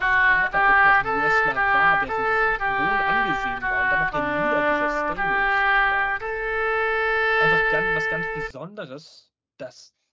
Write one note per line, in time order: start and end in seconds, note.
0.00 0.49 F#4
0.52 1.03 G4
1.03 1.54 A4
1.54 2.06 G4
2.07 2.59 A4
2.59 3.60 G4
3.60 4.11 F#4
4.11 5.15 D4
5.16 6.20 G4
6.20 8.51 A4